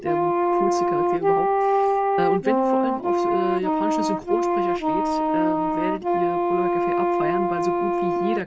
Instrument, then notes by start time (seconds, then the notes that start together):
saxophone
0.00 F4
1.19 G4
2.40 C4
3.00 F4
3.59 D#4
4.22 F4
4.78 D#4
5.99 F4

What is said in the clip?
der coolste Charakter überhaupt. Äh, und wenn ihr vor allem auf äh, japanische Synchronsprecher steht, äh, werdet ihr Polar Café abfeiern, weil so gut wie jeder